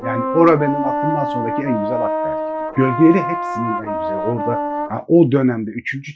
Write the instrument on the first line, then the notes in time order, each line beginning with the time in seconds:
trombone
0.00 C4
0.55 D4
1.64 D#4
2.73 F4
3.85 D#4
4.35 D4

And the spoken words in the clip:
Yani Orabe'nin atından sonraki en güzel at belki. Gölgeli hepsinin en güzeli. Orada yani o dönemde 3.